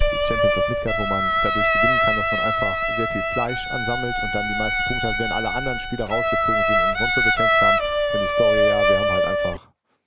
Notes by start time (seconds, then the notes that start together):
0.00 D5
0.87 E5
3.47 F#5
6.10 E5
6.94 F#5
7.37 E5
7.79 D5